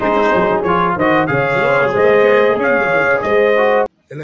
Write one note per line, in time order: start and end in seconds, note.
0.00 0.32 G#3
0.00 0.64 D#4
0.00 0.95 G#4
0.00 0.61 C5
0.34 0.64 F#3
0.62 0.96 F3
0.62 0.99 F4
0.62 0.95 C#5
0.95 1.28 D#3
0.95 1.27 F#4
0.95 1.27 C5
0.95 1.26 D#5
1.26 1.93 C#3
1.26 3.53 G#4
1.26 1.92 C#5
1.26 1.91 F5
1.92 2.55 G#3
1.92 2.57 C5
1.92 2.60 D#5
2.55 3.20 C#4
2.55 3.22 C#5
2.62 3.21 F5
3.21 3.86 G#3
3.21 3.86 C5
3.21 3.86 D#5
3.57 3.86 F#4